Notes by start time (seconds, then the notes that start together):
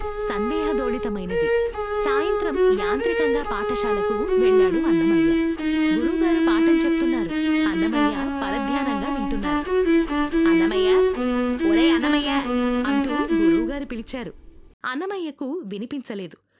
0.00 G#4
1.29 A#4
1.73 G#4
2.54 F#4
2.78 G#4
2.99 A#4
3.44 G#4
4.27 F#4
4.70 E4
5.58 D#4
6.00 E4
7.29 D#4
7.72 E4
7.92 D4
8.12 C#4
9.43 D4
9.66 F#4
9.85 E4
10.08 D4
10.31 E4
10.71 F#4
11.15 B3
11.59 E4
12.01 D4
12.24 C#4
12.44 B3
12.84 C#4
13.08 D4
13.28 E4